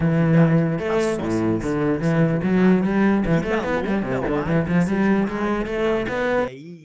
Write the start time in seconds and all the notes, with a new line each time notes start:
0.00 E3
0.78 A3
1.21 A2
1.62 D3
2.00 E3
2.43 F#3
2.83 G3
3.25 E3
3.43 A3
3.63 B3
3.86 G3
4.02 C3
4.27 D3
4.46 E3
4.67 F3
4.86 G3
5.28 G#3
5.66 A3
6.08 B3